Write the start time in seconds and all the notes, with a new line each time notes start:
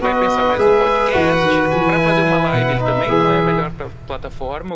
0.00 B3 F#4 B4 D#5
0.57 G#3 G#4 E5
1.11 E3 F#4 F#5
1.41 D#3
1.70 E3 G#5
1.95 E4
2.51 B2 F#5
2.79 D#4 E5
3.08 E3 G#4